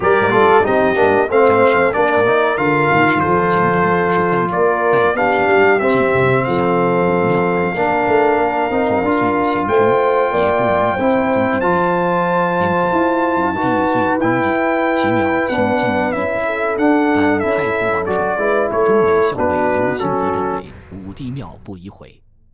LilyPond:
<<
  \new Staff \with { instrumentName = "trumpet" } { \time 4/4 \tempo 4 = 93 d''4 dis''4 f''4 d''4 | f''4 c''2 d''4 | f''4 e''4 f''2~ | f''2. g''4~ |
g''2 a''2~ | a''2 g''2 | fis''4 e''4 fis''4 e''4 | d''4 cis''4 b'4 a'4 | }
  \new Staff \with { instrumentName = "horn" } { \time 4/4 ais'8 a'8 g'4 c''4 ais'4~ | ais'4 a'2 ais'4 | g'2 a'2 | ais'2. c''4 |
d''4 c''2.~ | c''4 b'2.~ | b'4. a'2~ a'8~ | a'8 b'8 a'4 fis'2 | }
  \new Staff \with { instrumentName = "trombone" } { \time 4/4 g'8 f'8 dis'8 d'8 c'4 d'8 dis'8 | f'1 | d'4 c'2. | d'4. dis'8 f'2~ |
f'4 e'4 f'2~ | f'4 fis'4 e'2 | d'4 e'4 d'4 e'4 | fis'8 e'4. d'4 cis'4 | }
  \new Staff \with { instrumentName = "tuba" } { \time 4/4 g4 c'8 ais8 a4 ais4 | d8 dis8 f2 ais4 | b8 g8 c'8 c8 f2 | ais8 a8 ais8 c'8 d'4 a4 |
ais4 c'4 f2 | e'4 dis'4 e'2 | b4 cis'4 d'4 cis'4 | fis8 gis8 a4 b4 fis4 | }
>>